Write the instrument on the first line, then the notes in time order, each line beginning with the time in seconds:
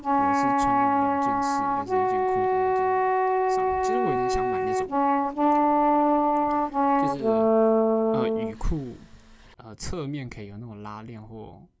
saxophone
0.00 C#4
1.85 F#4
4.86 C#4
5.33 D4
6.69 C#4
7.16 A3